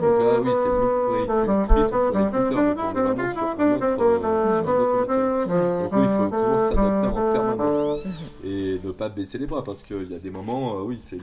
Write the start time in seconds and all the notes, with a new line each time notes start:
0.00 A#3
0.43 B3
1.26 A3
1.46 G3
1.67 A3
1.91 B3
2.13 G3
2.31 C4
2.54 D4
2.76 E4
2.94 C4
3.17 F4
3.35 E4
3.58 D4
3.79 C4
3.98 A#3
4.22 A3
4.64 B3
5.07 C4
5.48 F3
5.90 G3
6.30 A3
6.75 G3
7.13 A3
7.57 D3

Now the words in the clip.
Donc là, oui, c'est limite puéricultrice ou puériculteur. Donc on est vraiment sur un autre, euh, Mhm. sur un autre métier. Oui. Donc oui, il faut toujours s'adapter en permanence Mhm. et ne pas baisser les bras parce qu'il y a des moments, euh, oui, c'est